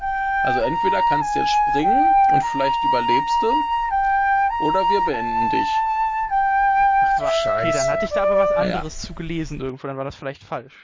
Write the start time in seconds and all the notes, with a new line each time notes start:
0.00 G5
0.62 A#5
1.21 G#5
1.81 G5
2.41 A#5
3.90 G5
4.49 A#5
5.11 A5
6.29 G5
7.19 E5
8.10 D5